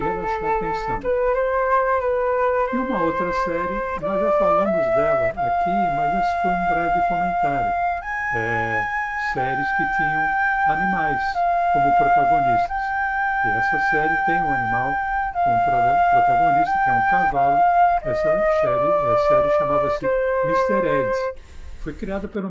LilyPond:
\new Staff \with { instrumentName = "flute" } { \time 4/4 \tempo 4 = 90 a'4. b'8 c''4 b'4 | c''2 d''4 e''4 | f''1 | gis''2 g''2~ |
g''4 f''2 g''4~ | g''2. f''4~ | f''4 g''4 f''4 dis''4 | d''2 c''2 | }